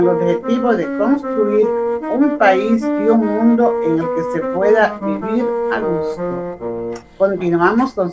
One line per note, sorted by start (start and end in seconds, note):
0.00 0.40 A#3
0.42 0.79 C4
0.79 1.19 C#4
1.21 1.61 C4
1.61 2.00 A#3
2.00 2.19 D#4
2.19 2.38 D4
2.38 2.78 C4
2.80 3.19 D4
3.19 3.59 D#4
3.59 3.99 A#3
3.99 4.39 B3
4.40 4.60 C4
4.60 4.80 A#3
4.81 5.00 G#3
5.00 5.20 G3
5.20 5.38 A3
5.38 5.78 A#3
5.79 6.16 D#3
6.16 6.56 F3
6.59 6.99 A#2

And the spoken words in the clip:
el objetivo de construir un país y un mundo en el que se pueda vivir a gusto. Continuamos con